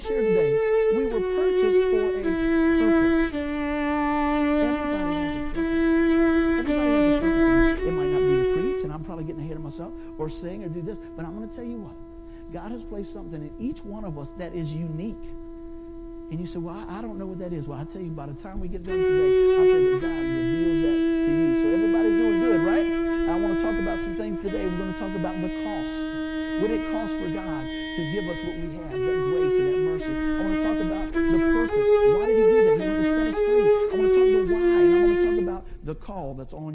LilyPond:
\new Staff \with { instrumentName = "viola" } { \time 4/4 \tempo 4 = 54 a'4 fis'4 e'4 d'4~ | d'4 e'4 d'8 e'8 fis'4 | e'1~ | e'1~ |
e'4 fis'4 e'2~ | e'2 dis'2~ | dis'2 fis'4 dis'4 | e'8 gis'8 a'8 dis'8 gis'8 fis'8 f'4 | }